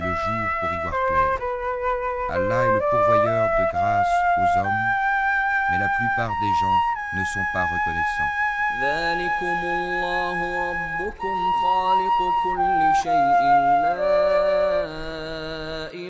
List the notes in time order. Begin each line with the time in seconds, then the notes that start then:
0.00 E5
0.91 C5
1.39 B4
2.33 C5
2.80 D5
3.25 E5
3.73 F5
4.63 G5
6.27 A#5
6.95 G#5
11.19 A#5
12.56 G5
13.05 F5
13.97 D5